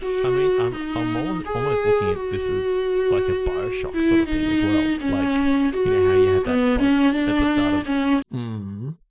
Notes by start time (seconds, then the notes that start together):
0.02 F#4
0.72 D#4
1.44 G#4
2.15 F#4
3.94 E4
4.26 D#4
5.01 C#4
5.72 F#4
6.44 B3
6.79 C#4
7.12 D4
7.85 C#4